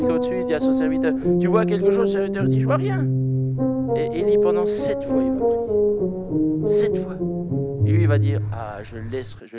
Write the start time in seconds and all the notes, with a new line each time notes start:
0.00 B3
0.60 C4
1.23 F3
1.80 G3
2.39 C3
3.58 C4
3.88 A#3
4.18 G#3
4.78 C#4
5.09 C4
5.40 A#3
5.67 G#3
5.99 F#3
6.30 D#3
6.63 G#3
6.90 F#3
7.19 F3
7.50 C#3
7.79 G#2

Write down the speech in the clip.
qui est au-dessus, il dit à son serviteur, tu vois quelque chose? Le serviteur dit, je vois rien. Et Élie, pendant sept fois, il va prier. Sept fois. Et lui, il va dire, ah, je ne je